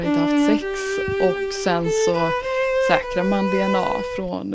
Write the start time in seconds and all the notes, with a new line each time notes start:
0.03 D4
0.61 G4
1.83 A4
2.13 B4
2.42 C5
3.01 B4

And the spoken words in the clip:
inte haft sex och sen så säkrar man DNA från